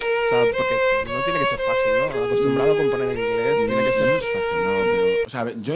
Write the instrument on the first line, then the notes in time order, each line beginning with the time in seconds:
violin
0.00 A#4
0.52 C5
1.06 C#5
1.57 C5
2.12 G#4
3.15 A#4
3.68 C5
4.21 A#4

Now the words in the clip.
O sea, porque no tiene que ser fácil, ¿no? Acostumbrado a componer en inglés, tiene que ser... No es fácil, no, pero... O sea, yo...